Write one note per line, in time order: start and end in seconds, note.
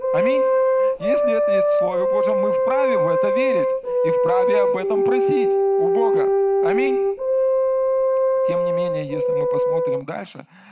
0.00 0.95 C5
1.00 1.92 D5
1.92 3.82 C5
3.83 4.78 B4
4.78 7.16 G4
7.17 9.08 C5
9.08 10.03 B4